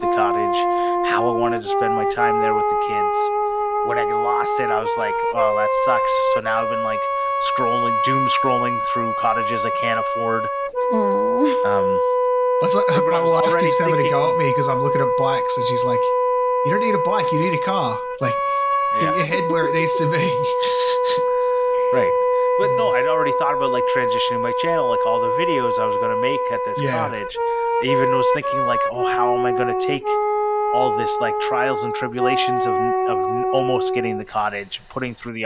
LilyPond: \new Staff \with { instrumentName = "saxophone" } { \time 4/4 \tempo 4 = 56 f'4. g'8 gis'2~ | gis'8 ais'8 c''4 cis''2~ | cis''2 b'2~ | b'1~ |
b'4 cis''4 b'2~ | b'1~ | b'4. ais'8 b'8 cis''8 fis'4 | gis'2 fis'2 | }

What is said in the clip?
the cottage how i wanted to spend my time there with the kids. When i lost it i was like oh that sucks. So now i've been like scrolling doom scrolling through cottages i can't afford. Aww. um that's like my wife keeps having to go at me because i'm looking at bikes and she's like you don't need a bike you need a car. Like get yeah. your head where it needs to be right but no, I'd already thought about like transitioning my channel, like all the videos I was going to make at this yeah. cottage. I even was thinking like, oh, how am I going to take all this like trials and tribulations of of almost getting the cottage, putting through the